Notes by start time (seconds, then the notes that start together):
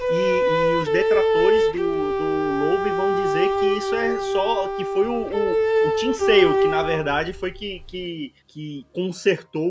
0.00 B4
0.85 A4
1.77 G4
5.32 A4
6.18 G4